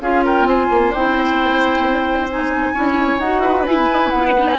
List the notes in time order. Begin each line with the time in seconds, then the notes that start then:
0.00 C#4 F4 G#4 F5
0.24 A#4 G5
0.45 C4 C5 G#5
0.70 A#3
0.94 C4 E4 G5
2.30 D#4 G#5
2.73 C#4 E4 C#5
3.18 D#4 F#4 F#5
3.41 B4
3.66 E4 G#5
4.09 B3 F#5
4.35 D#4